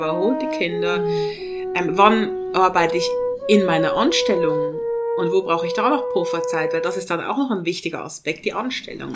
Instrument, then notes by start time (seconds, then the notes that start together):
horn
0.00 D#4
0.67 G#4
1.37 F#4
2.73 B4
3.38 C#5
4.05 B4
4.71 A#4
5.40 B4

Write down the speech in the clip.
Wer holt die Kinder? Mhm. Ähm, wann arbeite ich in meiner Anstellung? Und wo brauche ich da noch Pufferzeit? Weil das ist dann auch noch ein wichtiger Aspekt, die Anstellung.